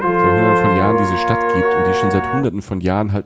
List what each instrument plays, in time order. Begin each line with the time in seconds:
0.00 tuba F3, trombone F4, horn A4, trumpet C5
0.79 tuba A#3, horn A#4, trumpet C#5
1.61 trombone F#4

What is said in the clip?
seit hunderten von Jahren diese Stadt gibt und die schon seit hunderten von Jahren halt